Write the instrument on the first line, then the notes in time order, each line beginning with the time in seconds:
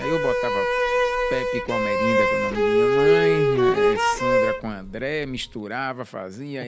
violin
0.00 B4
1.69 C5
2.54 G#4
3.56 F#4
3.74 G#4
3.95 A#4
4.19 C5